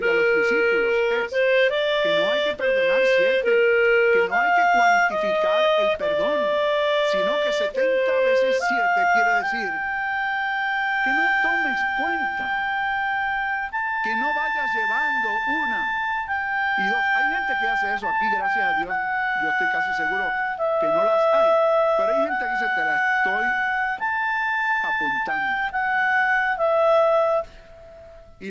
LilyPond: \new Staff \with { instrumentName = "clarinet" } { \time 4/4 \tempo 4 = 70 ais'4. c''8 d''4 c''4 | ais'4 f''4 dis''4 d''4~ | d''4 c''4 f''4 g''4~ | g''1 |
a''2. g''4~ | g''4 a''8 g''8 fis''2 | e''2 fis''2 | a''4. g''8 fis''4 e''4 | }